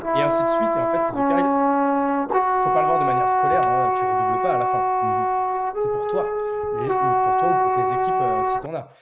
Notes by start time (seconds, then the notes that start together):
0.00 E4
1.13 C#4
2.32 F#4
5.74 G#4
6.88 F#4